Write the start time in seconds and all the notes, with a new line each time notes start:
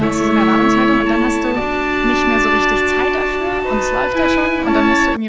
0.00 A3 E4 C#5 E5
1.05 A5
1.54 D4 F#4 D5
3.61 D#4 B4
4.13 E4 G#5
4.64 C#4 C#5 A5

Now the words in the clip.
dann hast du so eine Erwartungshaltung und dann hast du nicht mehr so richtig Zeit dafür und es läuft ja schon und dann musst du irgendwie